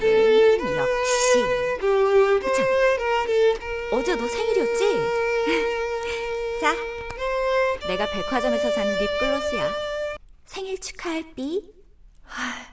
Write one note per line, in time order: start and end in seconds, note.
0.00 0.58 A4
0.58 1.78 B4
1.81 2.41 G4
2.42 2.98 C5
2.98 3.26 A#4
3.26 3.56 A4
3.60 7.17 A#4
7.17 7.77 C5
7.81 10.17 D5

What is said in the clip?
음, 역시. 아, 참. 어제 너 생일이었지? 자, 내가 백화점에서 산 립글로스야. 생일 축하할 삐.